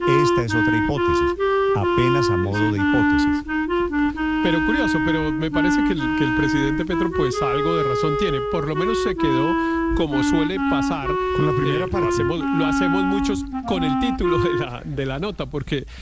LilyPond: \new Staff \with { instrumentName = "clarinet" } { \time 4/4 \tempo 4 = 131 f'4 dis'4 f'4 g'4 | f'4. dis'8 d'4. dis'8 | f'8 d'8 dis'2. | d'4 dis'2 e'8 fis'8 |
gis'2. fis'4 | e'2 d'4 cis'4 | fis'2 f'4 cis'4~ | cis'4. c'16 ais16 c'4 f'4 | }